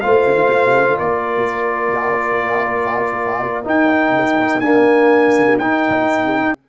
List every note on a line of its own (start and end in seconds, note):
0.00 0.98 A3
0.00 3.64 F4
0.00 0.98 C5
0.00 0.97 F5
0.98 3.64 A#3
0.98 6.54 A#4
0.98 3.65 D5
3.64 4.60 D#4
3.64 4.61 D#4
3.64 4.60 G5
4.60 5.60 A#3
4.60 5.57 D4
4.60 5.57 G#5
5.57 6.54 D#4
5.57 6.54 G5